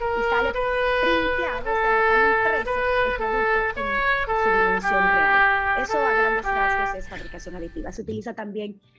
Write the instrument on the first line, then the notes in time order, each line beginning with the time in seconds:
oboe
0.00 A#4
0.54 B4
1.65 A4
2.65 B4
3.19 A4
3.76 C#5
4.27 A4
4.82 G4
5.88 A4
6.43 G4